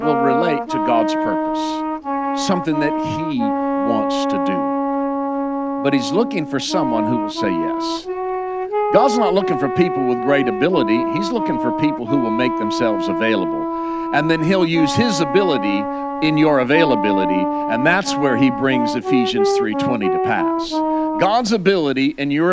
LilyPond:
\new Staff \with { instrumentName = "saxophone" } { \time 4/4 \tempo 4 = 90 ais4 dis'2 cis'4 | dis'4 cis'2.~ | cis'2 dis'4 e'4 | fis'4 gis'4 fis'2 |
e'4 dis'4 e'2~ | e'2 cis'2~ | cis'4 d'2 cis'4 | d'8 fis'8 g'8 cis'8 fis'8 e'8 dis'4 | }